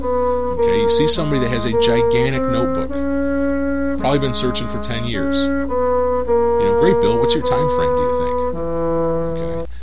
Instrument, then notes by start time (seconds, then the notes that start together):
bassoon
0.00 B3
0.56 A#3
1.14 G#3
1.71 A#3
2.32 C4
2.88 C#4
3.98 G#3
5.11 C#4
5.68 B3
6.26 A#3
7.40 B3
8.52 E3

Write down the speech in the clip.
Okay, you see somebody that has a gigantic notebook, probably been searching for 10 years. You know, great, Bill, what's your time frame, do you think? Okay.